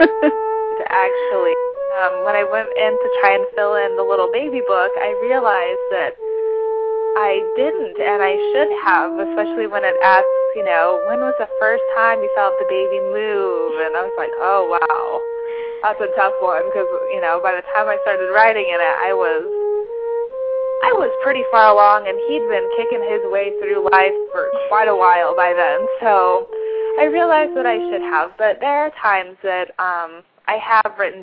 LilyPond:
\new Staff \with { instrumentName = "horn" } { \time 4/4 \tempo 4 = 68 a'4 b'4 cis''4 b'4 | ais'4 b'2 a'4~ | a'4 gis'4 e'4 c''4 | d''4 c''2 ais'4~ |
ais'2 c''2 | cis''4 c''8 ais'8 gis'8 ais'8 c''4~ | c''4 ais'4. gis'4 cis''8 | ais'8 c''4 ais'8 a'4 f'4 | }